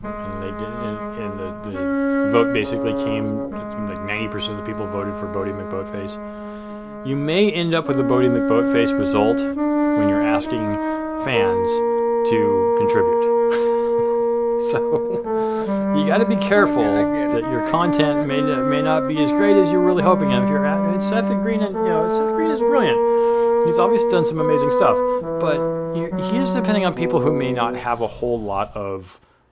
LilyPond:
\new Staff \with { instrumentName = "bassoon" } { \time 4/4 \tempo 4 = 69 gis2 cis'4 cis4 | gis1~ | gis4 cis'2 d'4 | dis'4 ais2.~ |
ais4. a8 g4 d'4 | dis'8 d'8 c'4 d'4 g4~ | g4 a4 ais2 | b4 e4 fis4 b,4 | }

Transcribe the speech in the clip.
and they did, and, and the the vote basically came like ninety percent of the people voted for Boaty McBoatface. Mm-hmm. You may end up with a Boaty McBoatface result when you're asking fans to contribute. so you got to be careful I get it. that your I get it, content may not, may not be as great as you're really hoping. And if you're at, and Seth Green, and you know Seth Green is brilliant. He's obviously done some amazing stuff, but he he is depending on people who may not have a whole lot of